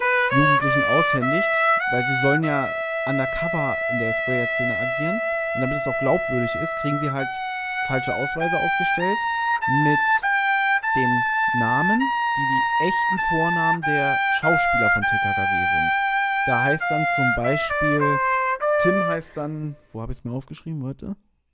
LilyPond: \new Staff \with { instrumentName = "trumpet" } { \time 4/4 \tempo 4 = 100 b'8 cis''8 d''4 e''4 fis''4 | e''1~ | e''1 | fis''2 g''4 ais''4 |
a''4 g''4 a''2 | ais''2 a''4 g''4 | f''4 g''2. | f''4 e''8 d''8 c''4 d''4 | }